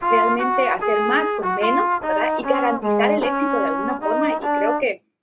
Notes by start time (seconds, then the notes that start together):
0.01 F4
0.38 F#4
0.81 G#4
1.42 F#4
1.61 F4
2.02 D#4
2.43 C#4
2.81 G#3
3.23 C#4
4.01 D#4
4.42 D4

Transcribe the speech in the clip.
realmente hacer más con menos, ¿verdad? Y garantizar el éxito de alguna forma. Y creo que